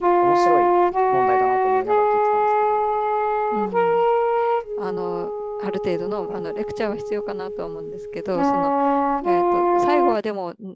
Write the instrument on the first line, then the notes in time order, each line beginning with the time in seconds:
saxophone
0.00 F4
0.91 F#4
1.84 G#4
3.72 A#4
4.63 G#4
8.31 C#4
9.21 F4